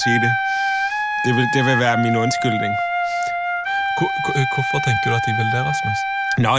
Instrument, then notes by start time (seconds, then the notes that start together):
trumpet
0.00 G5
0.90 G#5
1.84 F5
3.65 G5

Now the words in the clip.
si det. Det vil, det vil være min undskyldning. Hvorfor tenker du at jeg vil det, Rasmus? Nå,